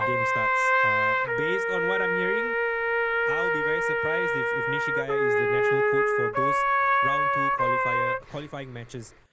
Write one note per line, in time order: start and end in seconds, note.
0.00 1.26 C5
1.27 5.06 A#4
5.08 6.34 G#4
6.34 7.58 C#5
7.58 8.22 C5